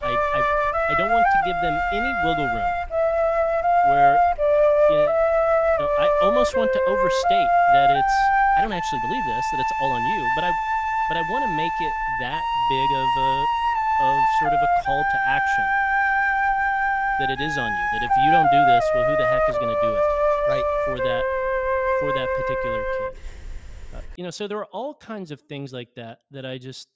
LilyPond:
\new Staff \with { instrumentName = "flute" } { \time 4/4 \tempo 4 = 83 d''4 e''8 f''16 g''16 f''2 | e''4 f''4 d''4 e''4 | d''4 c''4 f''4 g''4 | a''1~ |
a''4 ais''2 a''4 | f''8 g''2.~ g''8 | gis''4 g''8 f''8 dis''4 d''4~ | d''4 c''2. | }